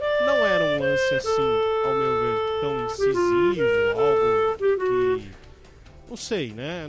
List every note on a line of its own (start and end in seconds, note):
0.00 0.80 D5
0.80 1.21 C5
1.24 2.96 A4
2.98 3.13 G4
3.13 3.54 F4
3.55 3.95 A#4
3.95 4.56 A4
4.59 4.77 G4
4.77 5.17 F#4